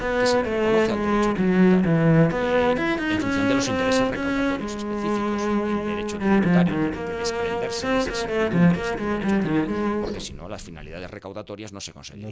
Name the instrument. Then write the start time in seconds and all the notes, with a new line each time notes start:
cello
0.00 B3
0.44 A3
0.89 G#3
1.37 F#3
1.84 E3
2.30 B3
2.77 E4
2.98 D#4
3.20 C#4
3.65 C4
4.15 C#4
4.59 G#3
6.19 G3
6.44 F3
6.69 D#3
6.94 A#3
7.82 C4
8.09 A#3
8.28 A3
8.52 F3
8.75 A#3
8.98 G#3
9.23 G3
9.43 D#3
9.67 G#3